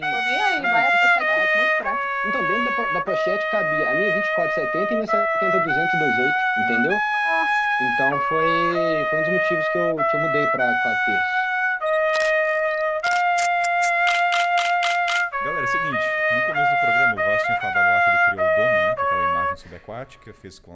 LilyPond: \new Staff \with { instrumentName = "trumpet" } { \time 4/4 \tempo 4 = 98 fis''4 f''4 dis''4 cis''4~ | cis''4 dis''2.~ | dis''16 e''4 fis''2 gis''8.~ | gis''4~ gis''16 cis''4 dis''4.~ dis''16~ |
dis''16 e''4 fis''2 dis''8.~ | dis''4~ dis''16 f''2~ f''8.~ | f''4 cis''4 dis''4 f''4 | dis''8 f''16 fis''16 f''4 dis''4 cis''4 | }